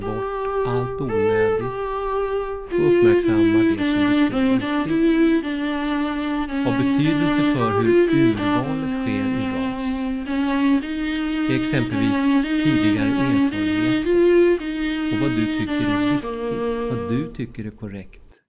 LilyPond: \new Staff \with { instrumentName = "viola" } { \time 4/4 \tempo 4 = 111 g'2 a'4 g'4~ | g'4 f'4 e'4 d'4 | c'8 d'8 e'4 d'2 | cis'4 d'4 g'8 f'8 e'8 d'8 |
c'2. cis'4 | dis'2 cis'4 dis'4 | cis'4 dis'4 f'4 dis'4~ | dis'4 d'4 ais2 | }